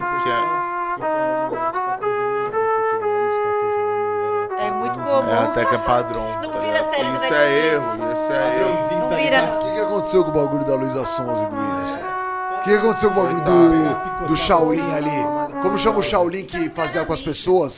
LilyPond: \new Staff \with { instrumentName = "trombone" } { \time 4/4 \tempo 4 = 120 f'2 dis'4 e'8 fis'8 | gis'4 a'4 gis'2~ | gis'4 fis'4 e'2~ | e'4 dis'4 e'2 |
dis'1~ | dis'2 e'8 dis'8 cis'4 | fis'1~ | fis'4 b8 cis'8 d'4 cis'4 | }